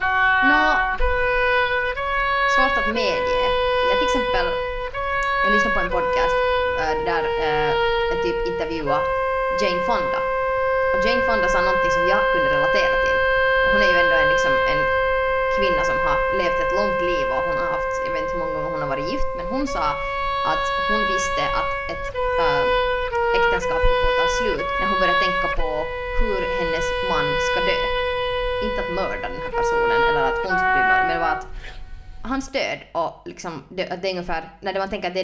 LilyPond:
\new Staff \with { instrumentName = "oboe" } { \time 4/4 \tempo 4 = 61 fis'4 b'4 cis''4 b'4~ | b'4 cis''4 b'4 ais'4~ | ais'4 c''2.~ | c''1~ |
c''1 | cis''2~ cis''8 b'4 ais'8 | b'4 cis''4 b'2~ | b'2 ais'4 fis'4 | }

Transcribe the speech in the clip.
Nå... Svårt att medge. Jag till exempel, jag lyssnade på en podcast äh, där äh, en typ intervjuade Jane Fonda. Och Jane Fonda sa någonting som jag kunde relatera till. Och hon är ju ändå en, liksom, en kvinna som har levt ett långt liv och hon har haft, jag vet inte hur många gånger hon har varit gift, men hon sa att hon visste att ett äh, äktenskap höll på att ta slut när hon började tänka på hur hennes man ska dö. Inte att mörda den här personen eller att hon ska bli mördad, men det var att hans död och liksom, det, att det är ungefär, när man tänker att det är